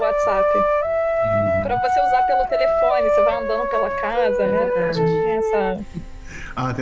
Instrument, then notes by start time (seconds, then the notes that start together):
flute
0.00 D5
0.81 E5
1.66 F#5
2.49 E5
2.90 D5
3.30 C#5
4.13 B4
4.94 A4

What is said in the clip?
WhatsApp. Uhum. Pra você usar pelo telefone, você vai andando pela casa, É né? verdade. Tem essa. Ah, tem